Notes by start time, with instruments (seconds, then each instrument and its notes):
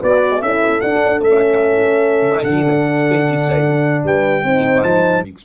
0.00 tuba B3, horn F#4 B4, trumpet D5
0.41 tuba C#4, horn E4 A4, trumpet E5
0.81 horn D4, tuba D4, trumpet F#5
1.20 tuba A3, horn C#4, trumpet E5
2.42 tuba D3, horn D4, trumpet F#5
4.04 tuba G3, horn B4, trumpet G5
4.43 tuba C4, horn D#4 C5
4.83 tuba F3, trumpet A5